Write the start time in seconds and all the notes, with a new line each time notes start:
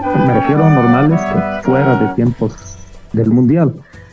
0.00 B3 D4 B4 G5
0.27 C#4 C#5
0.43 A3
0.52 G3 B3 D5 F#5
0.83 F#3 A#3
1.07 G3 B3 C#5 E5
1.35 B4
1.63 F#3 C#4 A#4 F#5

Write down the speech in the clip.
me refiero a normales que fuera de tiempos del Mundial.